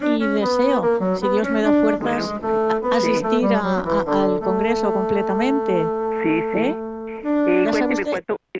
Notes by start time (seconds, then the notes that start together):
0.00 D4
0.19 C#4
0.41 B3
0.81 A#3
0.99 F#3
1.21 B3
1.41 C#4
1.63 D4
1.99 G#3
2.41 A3
2.81 B3
3.22 A3
3.41 G3
3.62 F#3
3.83 E3
4.04 D3
4.40 A3
7.22 D4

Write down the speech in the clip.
y deseo, si Dios me da fuerzas, asistir a, al Congreso completamente. Sí, sí. ¿Eh? ¿Y cuánto,